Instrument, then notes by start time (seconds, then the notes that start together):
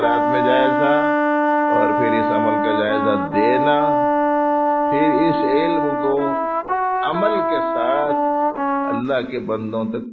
trombone
0.00 D4
2.86 C#4
3.31 D4
6.17 E4
6.68 F#4
7.13 E4
8.06 D4
8.56 C#4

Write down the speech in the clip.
رات میں جائزہ اور پھر اس عمل کا جائزہ دینا۔ پھر اس علم کو عمل کے ساتھ اللہ کے بندوں تک